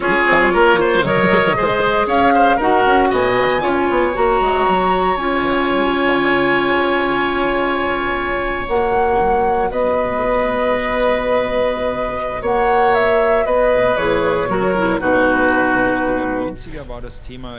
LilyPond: <<
  \new Staff \with { instrumentName = "flute" } { \time 4/4 \tempo 4 = 116 cis''2 dis''2 | f''4 fis''4 gis''2 | ais''2 gis''2~ | gis''1~ |
gis''8. fis''2 dis''4~ dis''16~ | dis''1 | fis''4 e''4 dis''4 cis''4~ | cis''4 b'2. | }
  \new Staff \with { instrumentName = "oboe" } { \time 4/4 gis'4 ais'8 c''8 cis''4 c''4 | cis''8 c''8 ais'4 dis''4 cis''4~ | cis''1~ | cis''1~ |
cis''2~ cis''8. b'4~ b'16~ | b'1 | cis''2 b'2 | ais'4 fis'2. | }
  \new Staff \with { instrumentName = "clarinet" } { \time 4/4 f'2 ais'4 gis'4~ | gis'4 fis'2 f'4 | fis'2 f'2~ | f'1~ |
f'8. fis'2.~ fis'16~ | fis'1~ | fis'2. gis'4 | fis'8 e'8 dis'2. | }
  \new Staff \with { instrumentName = "bassoon" } { \time 4/4 cis'8 c'8 ais4 fis4 gis4 | cis'4 dis'8 cis'8 b4 cis'8 b8 | ais8 gis8 fis4 cis'2~ | cis'1~ |
cis'8. ais2 b4~ b16~ | b1 | ais2 b4 e4 | fis4 b,2. | }
>>